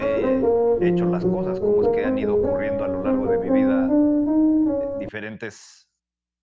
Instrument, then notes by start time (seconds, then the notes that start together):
tuba
0.00 C#4
0.22 C4
0.42 A#3
0.79 F3
1.22 F#3
1.61 G#3
1.82 A#3
2.03 C4
2.21 G#3
2.42 C#4
3.04 C4
3.25 A#3
3.47 C4
3.88 D4
4.26 D#4
4.66 C#4